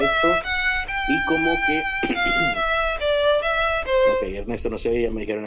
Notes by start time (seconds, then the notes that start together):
0.00 E5
0.43 F#5
0.87 G5
2.14 F5
2.55 E5
3.00 D5
3.42 E5
3.85 C5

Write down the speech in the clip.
esto y como que, ok, Ernesto no se oye, ya me dijeron